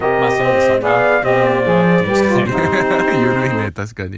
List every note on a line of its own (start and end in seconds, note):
0.00 0.39 C3
0.00 0.79 G4
0.00 0.40 A#4
0.00 0.82 D#5
0.41 0.81 C4
0.41 0.82 C5
0.79 1.22 B3
0.79 1.20 G#4
0.79 1.23 D5
0.79 1.24 F5
1.22 1.64 C4
1.22 1.63 G4
1.22 2.05 C5
1.22 1.44 D#5
1.44 2.46 D5
1.63 2.04 F3
1.63 2.04 G#4
2.04 2.45 G3
2.04 2.26 G4
2.04 2.46 B4
2.26 2.46 F4
2.46 3.68 C4
2.46 3.68 D#4
2.46 3.51 G4
2.46 3.68 C5
3.51 3.68 A4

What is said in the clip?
まあそうですわな、うーんって言うしかないから。ゆるいね確かに。